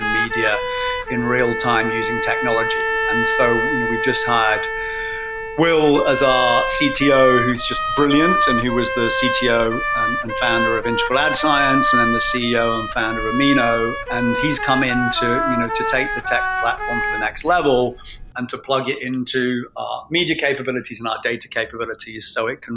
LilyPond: \new Staff \with { instrumentName = "oboe" } { \time 4/4 \tempo 4 = 111 gis'8 a'8 b'4 a'2~ | a'1~ | a'2. c''4~ | c''4 d''4 dis''4 d''4 |
c''2 d''4 c''4 | ais'8 c''8 d''2 dis''4 | cis''2 b'4 gis'8 fis'8 | e'4 a'8 gis'8 fis'4 gis'4 | }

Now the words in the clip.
and media in real time using technology. And so, you know, we've just hired Will as our CTO, who's just brilliant, and who was the CTO and, and, founder of Integral Ad Science, and then the CEO and founder of Amino. And he's come in to, you know, to take the tech platform to the next level and to plug it into our media capabilities and our data capabilities, so it can